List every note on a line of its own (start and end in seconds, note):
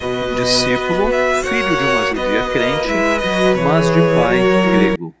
0.00 0.69 B2
0.00 2.83 F#4
0.00 1.43 B4
0.00 1.05 D#5
0.69 1.41 B3
1.11 1.43 E5
1.43 2.15 A#3
1.43 2.14 C#5
1.43 2.14 F#5
2.15 2.50 B3
2.15 4.29 B4
2.15 2.86 D#5
2.50 2.86 A#3
2.83 3.23 G#3
2.83 3.19 E4
2.83 3.18 E5
3.18 3.57 F#3
3.18 3.59 F#4
3.18 3.54 D#5
3.55 4.28 E3
3.55 4.26 G#4
3.55 4.96 C#5
4.26 4.96 F#3
4.26 4.62 F#4
4.26 4.96 A#4
4.64 4.96 E4